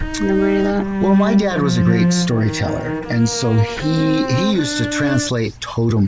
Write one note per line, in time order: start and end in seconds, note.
0.00 0.73 D#4
0.74 1.50 G3
1.54 2.28 F3
2.28 3.03 D#3
3.03 3.79 A#3
3.80 4.56 C4
4.56 5.30 D4